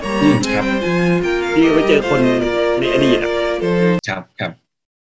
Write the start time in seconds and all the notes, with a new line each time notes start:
0.00 G3 A#3 C#5 A#5
0.39 G#3 C4 C5 G#5
0.60 G3 G5
0.80 F3 F4 G#5
1.22 A#3 A#4 G5
1.41 F5
1.61 A3 G4 D#5
1.83 G3
2.00 A3 F4 C5 F5
2.22 D#5
2.40 A#3 A#4 D5
2.82 A3 C5 D#5
3.20 A#3 A#4 D5
3.59 F3 A4 C5
3.80 D#4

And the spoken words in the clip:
อืมครับที่ไปเจอคนในอดีตอะครับครับ